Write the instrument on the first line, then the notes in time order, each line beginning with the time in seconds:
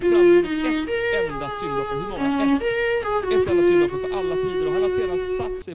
viola
0.02 F4
0.43 D#4
0.87 A#4
1.29 G#4
2.16 C#4
2.60 A#4
3.03 G#4
3.23 F#4
3.48 F4
3.88 F#4